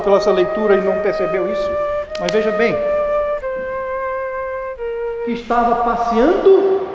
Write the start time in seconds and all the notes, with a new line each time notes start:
0.00 D#5
1.36 D5
2.06 D#5
2.71 D5
3.41 C5
4.77 A#4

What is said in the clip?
pela essa leitura e não percebeu isso, mas veja bem: que estava passeando